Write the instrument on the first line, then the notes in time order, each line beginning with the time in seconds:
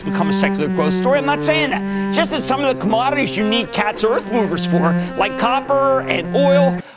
cello
0.03 G3
0.59 F#3
1.12 D3
1.70 G3
2.27 C3
3.38 C4
3.64 A#3
3.99 G#3
4.23 G3
4.53 F3
5.08 C4
5.66 C3
6.22 F3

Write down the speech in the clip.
become a secular growth story. I'm not saying that. Just that some of the commodities you need cat's earth movers for, like copper and oil,